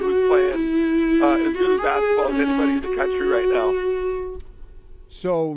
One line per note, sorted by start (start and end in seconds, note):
0.00 0.51 F#4
0.53 1.55 E4
1.55 1.78 F#4
1.78 2.29 G#4
2.29 2.79 C#4
2.83 4.36 F#4